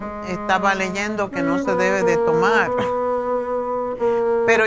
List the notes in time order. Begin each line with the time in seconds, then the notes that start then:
0.00 G#3
1.31 C#4
1.64 B3
1.99 A#3
2.64 B3
3.98 A#3